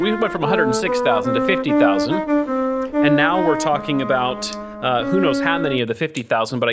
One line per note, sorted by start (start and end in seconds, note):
0.00 0.39 F4
0.41 0.83 A3
0.84 1.23 B3
1.23 1.64 C4
1.67 2.08 D4
2.08 2.26 D#4
2.26 2.46 D4
2.46 2.87 C4
2.92 3.31 D4
3.31 3.72 D#4
3.72 4.96 G#3
4.98 5.78 C#4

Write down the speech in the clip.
We went from 106,000 to 50,000. And now we're talking about uh, who knows how many of the 50,000, but I